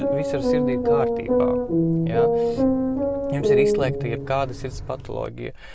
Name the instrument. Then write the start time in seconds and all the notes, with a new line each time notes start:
tuba
0.00 C#4
0.42 B3
0.84 A#3
1.27 B3
1.69 E3
2.13 A#3
2.56 C4
2.96 C#4
3.41 G#3
3.79 C#3